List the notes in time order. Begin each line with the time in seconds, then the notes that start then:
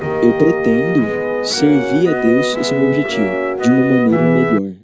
0.00 D#3 A#3 G4 D#5
0.99 G#3 B3 G#4
1.52 A#3 C#4 F#4 F#5
2.04 B3 D#5
2.52 G#3 G#4 E5
3.05 A#3 C#4 F#4
3.58 B3 D#5
4.09 E3 G#4 E5